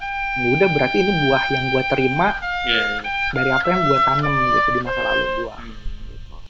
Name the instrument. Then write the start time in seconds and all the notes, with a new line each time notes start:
oboe
0.00 G5
2.41 F5
3.03 G5
3.34 F5
3.63 E5
4.22 D5
4.85 C5